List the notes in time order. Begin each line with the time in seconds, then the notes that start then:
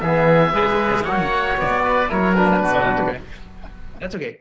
0.00 E3 B3 G#4 E5
0.52 G#3 G#4 B4
1.04 A#3 F#4 C#5 F#5
1.56 B3 D5
1.83 B4
2.08 F#3 E4 A#4 C#5
2.35 D4 B4
2.62 B2 F#4